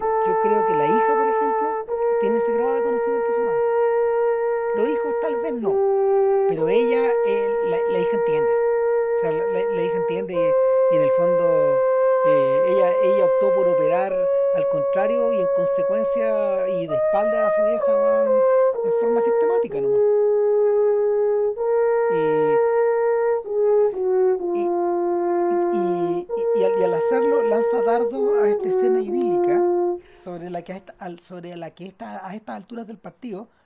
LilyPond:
\new Staff \with { instrumentName = "horn" } { \time 4/4 \tempo 4 = 64 a'2 ais'2~ | ais'2 g'4 ais'4~ | ais'2. c''4~ | c''2. cis''4~ |
cis''2 dis''4 cis''8 c''8 | ais'4 gis'2 ais'4~ | ais'4 gis'8 fis'8 f'2 | ais'2 gis'8 fis'8 f'4 | }